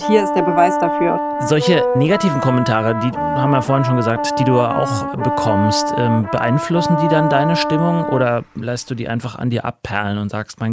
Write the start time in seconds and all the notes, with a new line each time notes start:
0.00 D4
1.56 B3
2.09 E4
3.14 D4
3.67 E4
4.14 D4
4.66 C#4
5.19 D4
6.23 E4
6.72 D4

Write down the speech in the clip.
hier ist der Beweis dafür. Solche negativen Kommentare, die haben wir vorhin schon gesagt, die du auch bekommst, ähm, beeinflussen die dann deine Stimmung oder lässt du die einfach an dir abperlen und sagst, mein